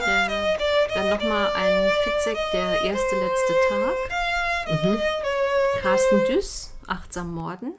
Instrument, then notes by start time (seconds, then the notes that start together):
violin
0.00 F5
0.28 D#5
0.59 D5
0.88 D#5
1.19 D5
2.34 D#5
2.92 C5
4.09 F5
4.65 D#5
5.23 C#5
5.81 C5